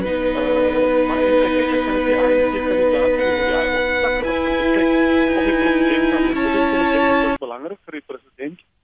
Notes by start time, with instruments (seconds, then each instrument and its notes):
0.00 cello B3, viola D#4, violin B4
3.17 violin F#5
4.23 cello E4, viola E4, violin G#5
5.27 cello D#4
6.33 cello C#4, violin C#5 A5